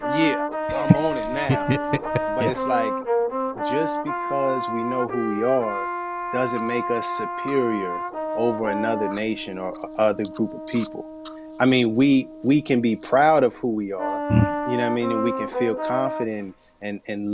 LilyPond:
\new Staff \with { instrumentName = "trombone" } { \time 4/4 \tempo 4 = 118 d'4 dis'2 d'4 | dis'4 c'4 ais8 c'8 d'4 | f'2 g'4 f'4~ | f'1 |
dis'4 d'4 dis'2~ | dis'1~ | dis'2.~ dis'8 d'8~ | d'4. c'4 b8 dis'4 | }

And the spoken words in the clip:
yeah i'm on it now but Yeah. it's like just because we know who we are doesn't make us superior over another nation or other group of people. I mean, we we can be proud of who we are, Mm. you know what I mean, and we can feel confident and and